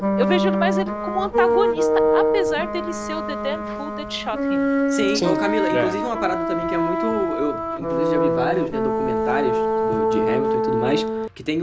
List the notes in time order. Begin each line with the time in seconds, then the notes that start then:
0.00 G3
0.85 G#3
1.32 A#3
1.74 D#3
2.57 G#3
4.32 C#4
5.23 D#4
6.13 E4
7.80 E3
8.71 A3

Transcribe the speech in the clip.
eu vejo ele mais ele como antagonista, apesar dele ser o The Damn Fool That Shot Him. Sim, Sim. ô Camila, É. inclusive uma parada também que é muito. Eu, inclusive, já vi vários né, documentários do, de Hamilton e tudo mais, que tem